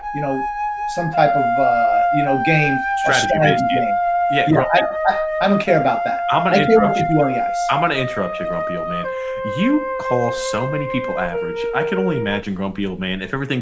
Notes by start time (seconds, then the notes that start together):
0.00 G#5
1.13 F5
2.24 G5
3.41 F5
4.50 D#5
5.66 F5
7.92 D#5
9.04 C5
11.31 A#4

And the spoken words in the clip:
you know, some type of, uh, you know, game, strategy, strategy game. Yeah, yeah I, I, I, don't care about that. I'm gonna interrupt you. on the ice. I'm gonna interrupt you, grumpy old man. You call so many people average. I can only imagine, grumpy old man. If everything